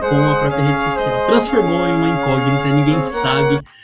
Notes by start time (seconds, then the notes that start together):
0.00 G#3 G#4 C5 F#5
0.48 C#4 C#5 F5
0.95 G#3 C5 D#5
1.45 C#4 C#5 F5
2.88 C4
3.11 A#3 A#4 F#5